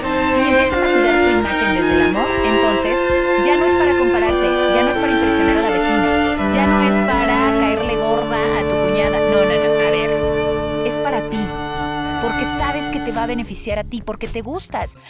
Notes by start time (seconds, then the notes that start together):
0.00 C4 D#4 C5 A5
0.37 G5
0.70 D4 F4 F5
1.07 A#4
1.42 D#4 G5
1.77 F4 G#5
2.13 E4 G4 C5 A#5
2.83 F4 A5
4.23 B3 D5 G5
4.94 C#4 E4 A4
5.66 D4 F5
6.37 G3 B4 E5
7.06 A3 C#4 A4
7.76 D3 A3 D5
11.31 D4 F#5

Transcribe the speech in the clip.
si empiezas a cuidar tu imagen desde el amor, entonces ya no es para compararte, ya no es para impresionar a la vecina, ya no es para caerle gorda a tu cuñada, no, no, no, a ver, es para ti. Porque sabes que te va a beneficiar a ti, porque te gustas.